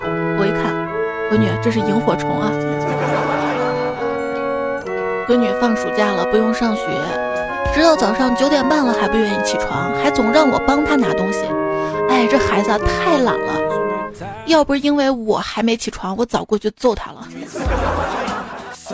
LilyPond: <<
  \new Staff \with { instrumentName = "trumpet" } { \time 4/4 \tempo 4 = 136 b'2 cis''2 | fis''1~ | fis''2. e''4 | dis''2. fis''4 |
gis''2 ais''2 | gis''4. fis''8 f''2~ | f''4 dis''4 cis''4 c''4~ | c''4 d''4 dis''4 c''4 | }
  \new Staff \with { instrumentName = "horn" } { \time 4/4 gis'2 a'2~ | a'1 | b'4 cis''2 ais'4 | b'2. cis''4 |
dis''4 cis''2.~ | cis''4 c''4 gis'2 | ais'2 g'4 gis'4~ | gis'2 ais'4. gis'8 | }
  \new Staff \with { instrumentName = "trombone" } { \time 4/4 e'1 | d'1~ | d'4 cis'2 fis'4~ | fis'1~ |
fis'4 f'4 fis'4. f'8 | dis'8 cis'8 dis'4 cis'2~ | cis'4 dis'2.~ | dis'4 f'4 dis'2 | }
  \new Staff \with { instrumentName = "tuba" } { \time 4/4 e2 a4 a,4 | d2. d'4 | b4 ais2 fis4 | b2. ais4 |
b4 cis'4 fis2 | gis2 cis4 cis'8 c'8 | ais8 gis8 g4 dis4 gis4 | g4 f4 g8 dis8 gis4 | }
>>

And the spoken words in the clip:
我一看，闺女，这是萤火虫啊。闺女放暑假了，不用上学，直到早上九点半了还不愿意起床，还总让我帮他拿东西。哎，这孩子太懒了，要不是因为我还没起床，我早过去揍他了。